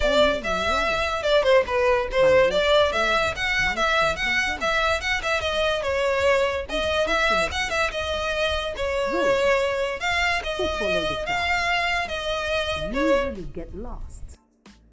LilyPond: \new Staff \with { instrumentName = "violin" } { \time 4/4 \tempo 4 = 144 d''4 e''2 d''8 c''8 | b'4 c''4 d''4 e''4 | fis''4 e''4 fis''4 e''4 | fis''8 e''8 dis''4 cis''2 |
dis''4 e''4 fis''8 e''8 dis''4~ | dis''4 cis''2. | f''4 dis''2 f''4~ | f''4 dis''2 cis''4 | }